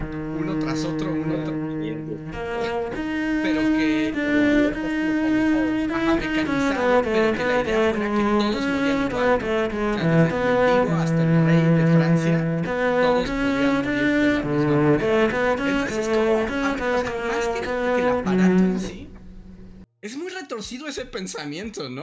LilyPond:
\new Staff \with { instrumentName = "cello" } { \time 4/4 \tempo 4 = 102 dis1 | ais4 dis'2 d'4 | dis'2 e'8 dis'8 cis'8 b8 | a8 b8 a8 gis4 cis'4 b8 |
a8 gis8 e8 b4 e4.~ | e4. b4 cis'4 d'8~ | d'8 d4 a8 b8 cis'8 a4 | cis'8 b8 ais4 b4 fis4 | }